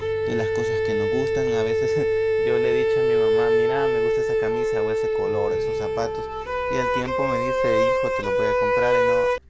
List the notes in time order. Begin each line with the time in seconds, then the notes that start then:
0.00 A4
6.45 B4
7.06 C5
8.22 B4